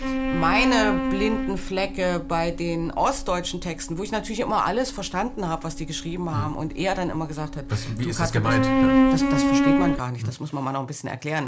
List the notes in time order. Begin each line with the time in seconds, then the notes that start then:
0.00 C4
1.51 C#4
8.45 C4
9.19 C#4